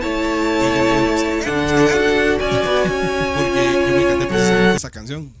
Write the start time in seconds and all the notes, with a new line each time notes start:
0.00 A3 E4 C#5 A5
1.43 D3 D4 A4 F#5
1.91 D4 F#4
2.39 C#4 D5 G#5
2.65 B3
2.87 C#4 C#5
3.36 F4
4.28 F#3 A4 F#5